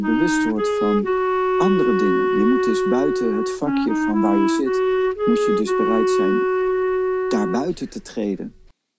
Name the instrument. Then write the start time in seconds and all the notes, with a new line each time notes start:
clarinet
0.00 D#4
0.55 G#4
1.02 F#4
3.61 C#4
3.86 D#4
4.12 E4
4.62 F#4
5.14 G#4
5.63 F#4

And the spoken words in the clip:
bewust wordt van andere dingen. Je moet dus buiten het vakje van waar je zit, moet je dus bereid zijn daar buiten te treden.